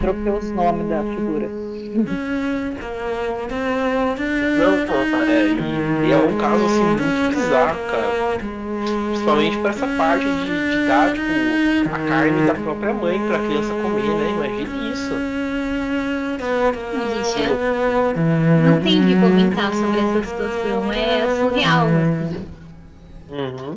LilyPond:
\new Staff \with { instrumentName = "cello" } { \time 4/4 \tempo 4 = 86 gis2. cis'4 | ais4 c'4 d'4 dis'4 | dis4 gis4 cis'8 b8 ais4 | gis2 cis'4 d'4 |
dis'4 dis4 gis2~ | gis4 cis'2~ cis'8 b8 | ais4 b4 e4 fis4 | gis4 ais4 b4 e4 | }